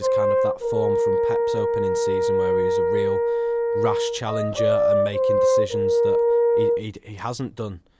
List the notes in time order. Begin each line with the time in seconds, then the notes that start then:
0.00 C5
0.60 A#4
4.25 D#5
4.55 D5
5.12 C5
5.70 A#4